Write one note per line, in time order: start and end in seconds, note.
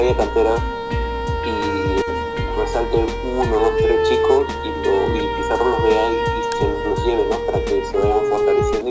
0.00 3.53 A#4
3.54 4.40 A4
4.40 7.93 A#4
7.94 8.81 G#4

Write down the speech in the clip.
haya canteras y resalte uno, dos, tres chicos y, lo, Pizarro los vea y, y se los lleve, ¿no? Para que se vayan fortaleciendo